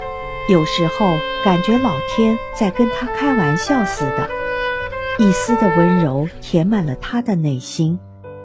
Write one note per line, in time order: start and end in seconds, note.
0.00 2.74 C5
2.74 3.04 B4
3.06 3.66 A4
3.66 3.96 G4
3.96 4.27 A4
4.28 4.90 B4
4.91 5.18 C5
5.18 5.47 B4
5.47 6.08 A4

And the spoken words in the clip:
有时候感觉老天在跟他开玩笑似的，一丝的温柔填满了他的内心。